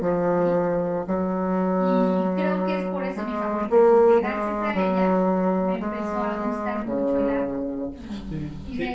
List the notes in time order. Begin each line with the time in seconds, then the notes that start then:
0.00 F3
1.07 F#3
3.15 G#3
3.69 A#3
4.21 G#3
4.74 F#3
5.79 G#3
6.85 C#3